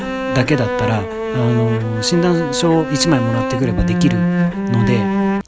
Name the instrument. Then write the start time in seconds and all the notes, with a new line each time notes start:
cello
0.00 C4
0.49 B3
0.92 A3
1.81 B3
2.74 C4
3.62 F3
4.53 G3